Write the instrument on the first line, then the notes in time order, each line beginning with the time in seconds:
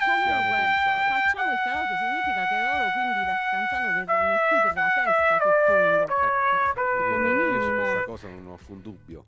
trumpet
0.00 G5
1.37 F#5
4.07 E5
4.76 F#5
5.06 E5
5.40 D5
6.08 C#5
6.77 B4